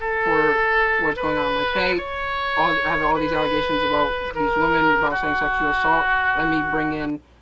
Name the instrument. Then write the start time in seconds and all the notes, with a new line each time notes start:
oboe
0.00 A4
1.16 B4
1.97 C#5
3.14 B4
4.35 A#4
5.10 F#4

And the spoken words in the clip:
for what's going on. Like, hey, all I have all these allegations about these women about saying sexual assault. Let me bring in